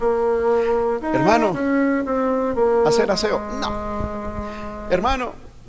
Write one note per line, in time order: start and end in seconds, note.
0.00 1.00 A#3
1.01 1.52 D#4
1.53 2.04 C#4
2.05 2.55 C4
2.55 3.06 A#3
3.07 5.08 G#3